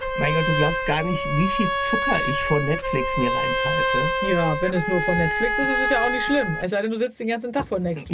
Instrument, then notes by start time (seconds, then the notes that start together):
oboe
0.00 C5
0.96 C#5
2.81 C5
4.74 G#4